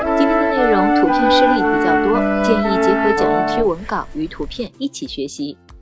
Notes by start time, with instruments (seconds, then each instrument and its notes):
0.00 bassoon C#4, clarinet E4, oboe A4, flute E5
0.54 clarinet D4, bassoon D4, flute F#5
1.06 bassoon B3, oboe B4, flute G5
1.57 bassoon A3, oboe F#4, flute F#5
2.12 bassoon G3, oboe B4, flute E5
2.61 bassoon A3, clarinet C#4, oboe A4
3.13 bassoon D3, clarinet A3, flute F#5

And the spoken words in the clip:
今天的内容图片示例比较多，建议结合讲义区文稿与图片一起学习。